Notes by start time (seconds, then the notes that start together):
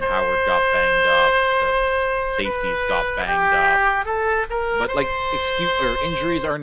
0.00 C5
2.43 B4
3.26 G4
4.05 A4
4.50 A#4
4.88 C5